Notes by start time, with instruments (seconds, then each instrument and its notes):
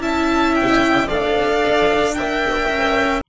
0.00 cello C#4, viola E4, violin E5 A5
0.54 violin G5
1.07 cello D4, viola A4, violin D5 F5
2.14 viola A#4, violin E5 G5
2.69 cello C#4